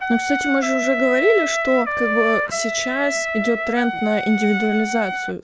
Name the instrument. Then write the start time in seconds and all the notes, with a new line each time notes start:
trumpet
0.00 F#5
0.61 E5
1.85 D5
2.50 E5
3.75 F#5